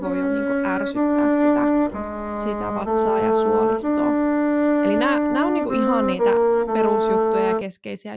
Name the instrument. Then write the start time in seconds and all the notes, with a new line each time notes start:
bassoon
0.00 C#4
0.94 D4
1.93 G#3
2.84 A3
3.81 D4
5.68 C4
6.18 A#3
6.66 A3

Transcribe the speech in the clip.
voi jo niin kuin ärsyttää sitä, sitä vatsaa ja suolistoa. Eli nämä, nämä on niin kuin ihan niitä perusjuttuja ja keskeisiä